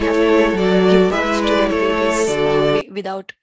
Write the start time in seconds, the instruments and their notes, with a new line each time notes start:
0.00 cello A3, viola E4, violin A4 C#5
0.52 cello F#3, viola F#4, violin D5
1.11 cello G#3, viola E4, violin B4 E5
1.42 violin D5
1.68 cello A3, violin A4 C#5
2.27 cello D3, viola F#4, violin D5